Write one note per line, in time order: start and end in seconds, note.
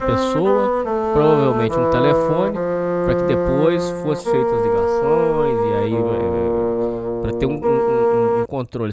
0.00 0.41 C4
0.44 0.84 B3
0.84 1.67 A3
1.67 2.52 E3
2.54 4.23 F3
4.24 5.89 A#3
5.89 7.58 A#2
7.61 8.45 A#3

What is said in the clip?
pessoa, provavelmente um telefone, para que depois fossem feitas as ligações e aí é, para ter um, um, um, controle.